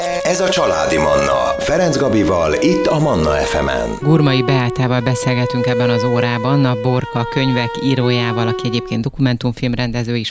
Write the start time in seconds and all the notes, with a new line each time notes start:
0.00 C#5
2.49 B4
3.00 A#4
4.00 F#4
5.00 B4
6.98 A#4
8.00 F#4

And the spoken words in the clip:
Ez a Családi Manna, Ferenc Gabival, itt a Manna FM-en. Gurmai Beátával beszélgetünk ebben az órában, témában, a Borka könyvek írójával, aki egyébként dokumentumfilmrendező és